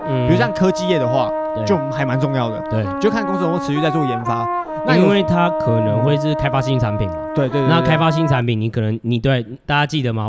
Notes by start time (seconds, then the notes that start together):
0.00 D#4
2.81 C#4
3.74 F#4
4.24 F4
4.66 D#4
7.50 E4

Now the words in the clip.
嗯，比如像科技业的话，就还蛮重要的。对，就看公司有没有持续在做研发。那因为它可能会是开发新产品嘛。对对对。那开发新产品，你可能你对大家记得吗？